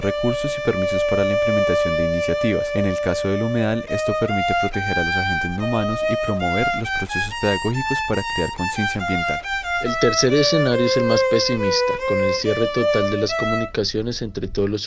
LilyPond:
\new Staff \with { instrumentName = "violin" } { \time 4/4 \tempo 4 = 140 d''1~ | d''1~ | d''4 dis''4 f''4 g''4~ | g''4 dis''2 f''4 |
g''8 gis''8 ais''4 a''4 ais''4 | a''8 g''8 f''4 g''8 f''8 e''4 | d''4 c''2 b'4 | c''4 d''2 e''4 | }